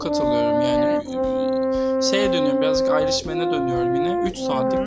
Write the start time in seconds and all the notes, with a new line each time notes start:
0.00 D4
1.05 C4
3.24 F4
4.34 C4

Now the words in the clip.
katılıyorum. Yani Evet. şeye dönüyorum. Birazcık Irishman'e dönüyorum yine. 3 saatlik Hı hı.